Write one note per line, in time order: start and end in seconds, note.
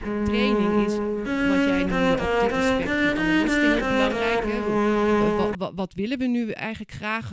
0.03 1.25 G#3
1.25 1.89 C#4
1.90 2.18 C4
2.18 2.49 A#3
2.50 2.81 C4
2.86 3.16 D4
3.16 3.47 D#4
3.47 3.78 D4
3.80 4.11 C4
4.11 4.42 A#3
4.42 5.53 G#3